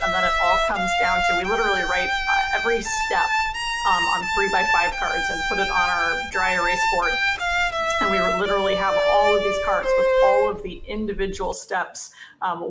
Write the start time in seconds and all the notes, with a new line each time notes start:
0.00 E5
0.75 F5
1.44 G5
2.84 A5
3.54 A#5
4.22 A5
4.92 G5
6.33 A5
7.02 G5
7.39 F5
7.72 E5
8.44 D5
9.82 C5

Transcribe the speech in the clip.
And then it all comes down to we literally write uh, every step um, on three by five cards and put it on our dry erase board and we literally have all of these cards with all of the individual steps um,